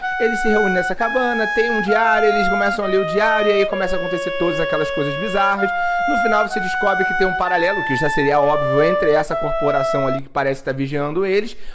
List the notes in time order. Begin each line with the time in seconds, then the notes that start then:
0.00 F#5
0.97 G#5
1.87 F5
2.79 D#5
3.69 C#5
5.56 F5
6.49 F#5
7.44 A5
8.32 D5
9.28 E5